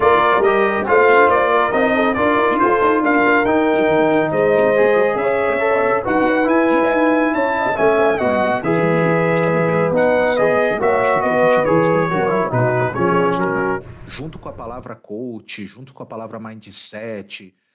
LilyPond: <<
  \new Staff \with { instrumentName = "trumpet" } { \time 4/4 \tempo 4 = 139 d''4 dis''4 f''4 d''4 | dis''4 d''4 c''4 f''4 | g''2 dis''2 | e''2 fis''4 gis''4~ |
gis''4 a''4 gis''4 fis''4 | e''2. fis''4 | dis''4 e''4 dis''4 cis''4~ | cis''4 b'4 cis''4 ais'4 | }
  \new Staff \with { instrumentName = "horn" } { \time 4/4 ais'2 c''4. ais'8~ | ais'8 a'8 ais'4 a'4 ais'4~ | ais'2 c''2 | cis''2 b'2~ |
b'4 cis''8 dis''8 e''4 dis''4 | b'1~ | b'4 cis''4 b'2 | ais'4 fis'4 gis'4 fis'4 | }
  \new Staff \with { instrumentName = "trombone" } { \time 4/4 f'4 g'4 f'2 | dis'4 f'2. | dis'2. gis'4~ | gis'4 a'4 fis'4 e'4~ |
e'2 cis'4 fis'4 | gis'2. dis'4 | gis'4 fis'2 gis'4 | fis'8 e'8 dis'4 cis'2 | }
  \new Staff \with { instrumentName = "tuba" } { \time 4/4 ais4 g4 a4 ais4 | c'4 d'8 dis'8 f'8 dis'8 d'4 | dis'4 dis4 gis2 | cis'2 dis'4 e'4 |
dis'4 cis'4 a4 b4 | e2. b4~ | b4 ais4 b4 e4 | fis4 b,4 f4 fis4 | }
>>